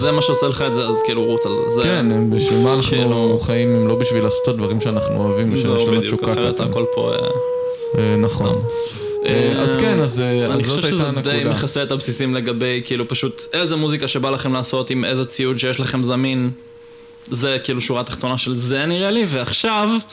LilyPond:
\new Staff \with { instrumentName = "horn" } { \time 4/4 \tempo 4 = 104 b'4 ais'8 a'8 ais'4. gis'8 | g'4 ais'4 b'2 | ais'16 gis'16 cis''8 b'8 ais'4 fis'4 b'8~ | b'4. ais'4 b'8 ais'8 gis'8~ |
gis'8 ais'4 fis'8 gis'8 ais'4.~ | ais'1~ | ais'1~ | ais'1 | }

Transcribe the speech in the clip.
זה מה שעושה לך את זה, אז כאילו רוץ על זה. זה כן, הם- בשביל מה אנחנו כאילו- חיים אם לא בשביל לעשות את הדברים שאנחנו אוהבים ושיש לנו בדיוק, תשוקה אחרת כלפיהם. הכל פה... אה, אה, נכון. אה, אז כן, אז אה, אני אז זאת חושב הייתה שזה די הנקודה. מכסה את הבסיסים לגבי כאילו פשוט איזה מוזיקה שבא לכם לעשות עם איזה ציוד שיש לכם זמין. זה כאילו שורה תחתונה של זה נראה לי, ועכשיו